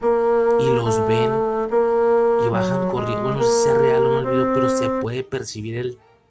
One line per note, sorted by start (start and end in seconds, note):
0.01 0.84 A#3
0.84 1.68 A3
1.70 2.52 A#3
2.52 2.94 F#3
2.95 3.37 G#3
3.38 4.22 A#3
4.23 5.05 C4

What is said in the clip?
Y los ven. Y bajan corriendo. Bueno, no sé si sea real o no el video. Pero se puede percibir el